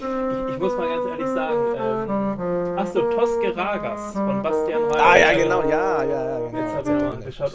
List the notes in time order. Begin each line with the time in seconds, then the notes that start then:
0.00 C4
0.59 B3
1.18 C4
1.46 A#3
1.77 A3
2.06 G3
2.37 F3
2.94 A#3
3.55 G#3
4.13 G3
4.47 D#3
4.71 A#3
5.33 D#3
6.51 D#4
6.84 D4